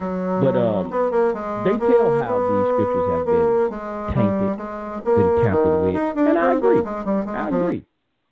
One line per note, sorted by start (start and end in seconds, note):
0.00 0.88 F#3
0.90 1.11 B3
1.11 1.33 A#3
1.33 1.78 G#3
1.79 2.23 A#3
2.26 3.25 B3
3.25 3.69 A#3
3.69 4.14 G#3
4.14 4.56 G3
4.56 5.01 G#3
5.04 5.49 A#3
5.50 5.92 D#3
5.92 6.14 D#4
6.14 6.37 D4
6.40 6.60 C4
6.60 6.83 A#3
6.84 7.04 G#3
7.04 7.25 G3
7.25 7.47 G#3
7.50 7.72 F3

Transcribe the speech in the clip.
But um they tell how these scriptures have been tainted, been tampered with, and I agree. I agree.